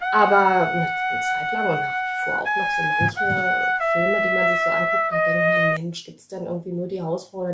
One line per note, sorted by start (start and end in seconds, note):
0.00 2.44 F#5
2.44 3.10 G#5
3.15 3.79 F#5
3.79 5.11 E5
5.11 5.77 D#5